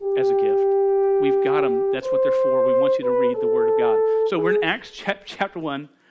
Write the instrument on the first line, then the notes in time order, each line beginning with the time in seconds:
horn
0.00 G4
2.01 C5
3.02 B4
3.33 A4
4.34 G#4